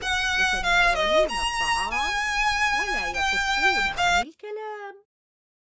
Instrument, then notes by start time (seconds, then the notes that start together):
violin
0.01 F#5
0.63 F5
0.94 D#5
1.28 A#5
1.90 G#5
3.13 G5
3.97 F5